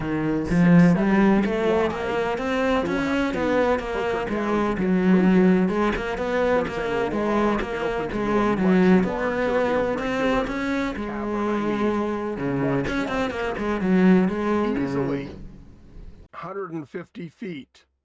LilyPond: \new Staff \with { instrumentName = "cello" } { \time 4/4 \tempo 4 = 126 dis4 f4 g4 a4 | ais4 c'4 cis'4 b4 | ais4 gis4 fis2 | gis8 ais8 b4 ais4 gis4 |
ais4 gis4 fis4 b4~ | b4 c'4 cis'4 gis4~ | gis2 cis4 cis'8 c'8 | ais8 gis8 fis4 gis4 cis4 | }